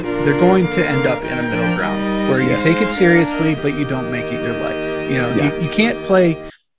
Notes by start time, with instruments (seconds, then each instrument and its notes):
0.00 cello A#2, viola D4, violin F4 A#4
0.60 cello D3, viola A#3, violin A#4 F5
1.22 cello D#3, viola D#4, violin G5
1.50 cello F3, viola D4
1.78 cello G3, viola D#4, violin D#5
2.35 cello G#3, violin C5 F5
2.95 cello A#3, viola D4, violin A#4
3.30 violin D#5
3.54 cello D#3, viola A#3, violin G4